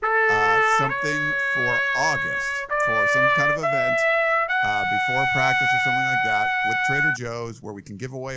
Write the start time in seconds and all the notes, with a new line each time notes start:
0.02 A4
0.89 C#5
2.69 D5
3.62 E5
4.48 F#5